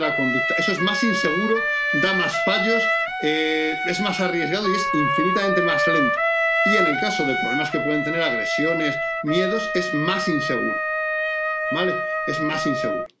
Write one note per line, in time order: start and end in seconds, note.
0.02 0.77 E5
0.77 1.54 C#5
1.54 2.31 D5
2.32 3.06 E5
3.06 4.60 F#5
4.63 5.40 C#5
5.41 6.16 D5
6.16 6.92 E5
6.92 7.69 F#5
7.71 9.25 E5
9.27 13.06 D#5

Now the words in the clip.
la conducta. Eso es más inseguro, da más fallos, eh, es más arriesgado y es infinitamente más lento. Y en el caso de problemas que pueden tener agresiones, miedos, es más inseguro. ¿Vale? Es más inseguro.